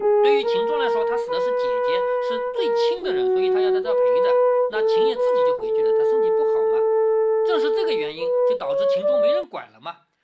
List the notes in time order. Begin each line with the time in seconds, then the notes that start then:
0.00 G#4
0.42 A#4
1.27 B4
2.54 A#4
3.01 F#4
3.84 B4
4.72 A4
5.15 B4
5.59 A4
8.16 B4
8.59 C#5
9.01 D5